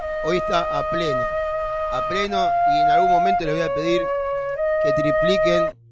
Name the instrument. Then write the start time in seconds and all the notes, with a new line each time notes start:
flute
0.00 D#5
2.28 F5
3.43 C#5
4.56 D#5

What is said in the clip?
hoy está a pleno a pleno y en algún momento les voy a pedir que tripliquen